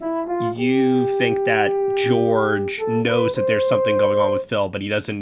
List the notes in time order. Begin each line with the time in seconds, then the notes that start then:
0.00 E4
0.27 F4
0.57 G4
2.78 A4
3.08 B4
3.34 C5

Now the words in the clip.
you think that George knows that there's something going on with Phil, but he doesn't